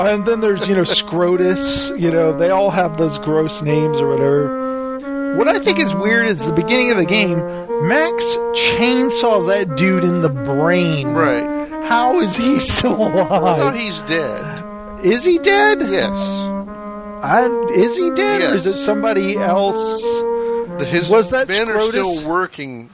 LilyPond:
\new Staff \with { instrumentName = "bassoon" } { \time 4/4 \tempo 4 = 90 gis2 cis'4 cis4 | gis4. ais4 c'4 cis'8~ | cis'8 g4 a4 f4 ais8~ | ais2~ ais8 c'4 cis'8~ |
cis'8 d'4 dis'4 c'8 gis8 dis'8 | dis8 gis2~ gis8 cis'4 | g4 gis4 ais4 c'4 | cis'4 g8 a8 ais4 f4 | }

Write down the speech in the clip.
and then there's, you know, Scrotus. You know, they all have those gross names or whatever. What I think is weird is the beginning of the game, Max chainsaws that dude in the brain. Right. How is he still alive? I thought he's dead. is he dead? Yes. I, is he dead, or is it somebody else? His Was that men are still working.